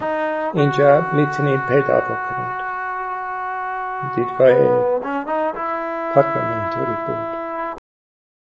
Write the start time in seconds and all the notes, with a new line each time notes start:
0.00 D#4
0.57 F#4
4.45 B3
5.03 C#4
5.26 D#4
5.54 E4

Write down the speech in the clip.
اینجا می‌تونید پیدا بکنید. دیدگاه پاتنم اینطوری بود.